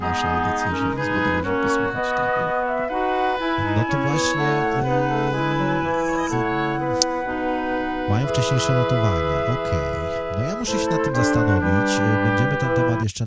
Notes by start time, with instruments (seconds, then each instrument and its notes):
0.00 bassoon G#3, clarinet B3, oboe D#4, flute G#4
0.70 clarinet C#4, flute A#4
0.96 clarinet D#4, oboe G#4, flute B4
1.42 bassoon A#3, clarinet C#4, oboe F#4, flute C#5
1.93 clarinet B3, bassoon B3, flute D#5
2.67 flute E5
2.88 bassoon D#4, clarinet F#4, oboe B4, flute F#5
3.38 clarinet E4, bassoon E4, flute G#5
3.63 bassoon D#4
3.87 bassoon C#4, oboe C#5
4.09 bassoon B3
4.35 bassoon A3, flute F#5
4.83 bassoon B3, clarinet D#4, oboe B4
5.08 bassoon A3
5.31 bassoon G#3, clarinet E4, flute G#5
5.58 bassoon F#3
5.82 bassoon E3
6.07 oboe C#5
6.17 oboe D#5
6.28 bassoon A3, oboe C#5, flute F#5
6.78 bassoon B3, oboe B4
7.23 bassoon B2, clarinet D#4
8.21 bassoon E3, clarinet G#4, flute E5
10.62 bassoon A3, clarinet E4, flute C5
10.86 oboe A4
11.12 bassoon D3, clarinet D4, oboe G4
11.35 oboe F#4
11.60 bassoon G3, oboe G4, flute B4
12.57 bassoon E3, clarinet E4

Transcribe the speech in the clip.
nasze audycje, żeby z modelarzem posłuchać, to no. No to właśnie yy, yy, mają wcześniejsze notowania. Okej. No ja muszę się nad tym zastanowić. Yy, Będziemy ten temat jeszcze